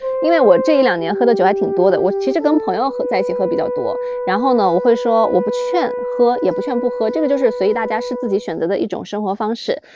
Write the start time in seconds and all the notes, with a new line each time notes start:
0.00 C5
0.97 G4
2.39 A4
2.85 B4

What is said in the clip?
因为我这一两年喝的酒还挺多的，我其实跟朋友喝在一起喝比较多。然后呢，我会说我不劝喝，也不劝不喝，这个就是随意大家是自己选择的一种生活方式。